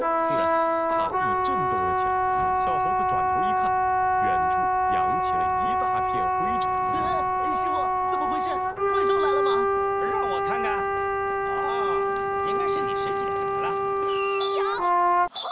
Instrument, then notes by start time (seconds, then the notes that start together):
trombone
0.00 E4
1.12 F#4
8.77 G4
14.77 F4